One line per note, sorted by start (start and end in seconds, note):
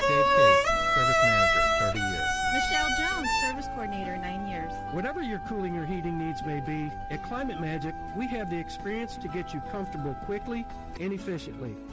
0.00 0.64 C#5
0.64 1.93 E5
1.95 3.23 F#5
3.23 3.53 A5
3.53 10.95 G5